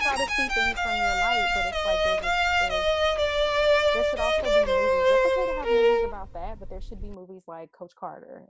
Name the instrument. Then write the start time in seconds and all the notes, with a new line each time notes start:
violin
0.00 G#5
0.15 A#5
0.28 G#5
0.49 G5
0.76 F5
1.72 D#5
2.22 F5
2.69 D#5
3.18 D5
4.16 D#5
4.44 D5
4.66 C5
5.62 A#4